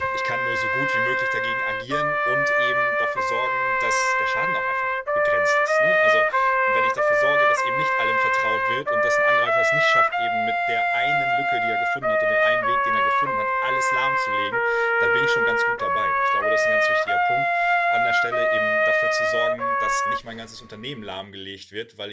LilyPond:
\new Staff \with { instrumentName = "trumpet" } { \time 4/4 \tempo 4 = 95 c''2. d''4~ | d''4 c''2. | d''4 dis''4 c''4 d''4 | c''2 d''4 e''4 |
f''2. dis''4 | cis''4 c''2 ais'4~ | ais'4 cis''4 dis''4 f''4~ | f''4 dis''2 cis''4 | }